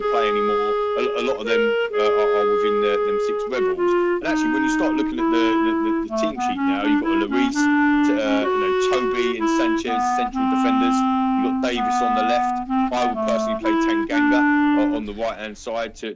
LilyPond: \new Staff \with { instrumentName = "clarinet" } { \time 4/4 \tempo 4 = 128 gis'2. ais'4 | gis'2.~ gis'8 fis'8 | f'4 dis'2 e'4~ | e'4 a8 b8 cis'8 d'8 e'8 cis'8 |
d'4. cis'8 fis'2 | e'4 b4 c'2~ | c'4 b2 c'8 b8 | a4 e'4 d'2 | }